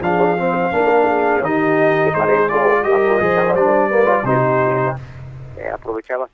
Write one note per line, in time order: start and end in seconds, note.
0.00 0.71 F3
0.00 0.37 D4
0.00 0.39 G#4
0.00 1.44 F5
0.37 0.71 C4
0.37 0.72 C5
0.71 1.41 A#3
0.71 1.41 D4
0.71 1.07 A#4
1.07 1.43 G#4
1.41 2.11 D#3
1.41 2.49 D#4
1.41 2.13 G4
1.41 2.14 D#5
2.13 2.84 G#3
2.13 2.84 G#4
2.13 2.49 C5
2.49 2.83 F4
2.49 2.83 D5
2.83 3.20 G3
2.83 3.18 G4
2.83 3.21 A#4
2.83 3.54 D#5
3.19 3.54 F3
3.19 3.54 G#4
3.19 3.88 C5
3.54 4.23 G3
3.54 3.90 D4
3.54 4.25 D5
3.88 4.05 A#3
3.88 4.23 B4
4.05 4.23 F4
4.23 4.93 C3
4.23 4.96 D#4
4.23 4.94 G4
4.23 4.96 C5